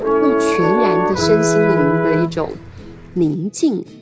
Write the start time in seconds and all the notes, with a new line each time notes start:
0.00 A3 C#4 E4 C#5
0.58 D4 F#4
1.13 E3 E4 G#4 B4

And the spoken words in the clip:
用全然的身心灵的一种宁静